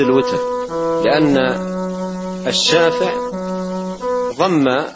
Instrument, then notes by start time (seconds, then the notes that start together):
bassoon
0.00 B3
0.67 E3
1.30 F#3
2.65 B3
3.30 F#3
3.99 B3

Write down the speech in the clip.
الوتر لأن الشافع ضم